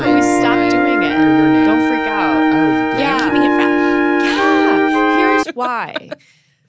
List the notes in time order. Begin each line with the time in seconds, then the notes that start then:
0.00 D4 F4 A#4 F5
1.09 D#4 G5
3.28 D4 F4 G#5
4.35 D#4 G4 G5
4.90 G#4 C5